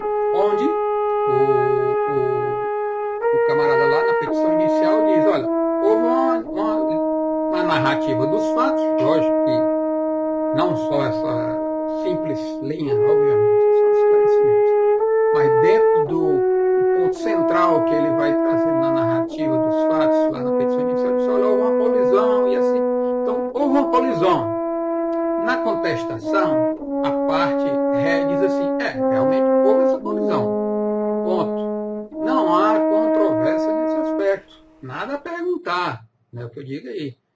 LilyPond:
\new Staff \with { instrumentName = "horn" } { \time 4/4 \tempo 4 = 56 gis'2. ais'4 | dis'4 e'4 dis'2~ | dis'1 | gis'2 a'4 fis'4 |
e'2 dis'4 b4~ | b2 e'2~ | e'8 dis'8 cis'2 c'4 | gis2 dis'2 | }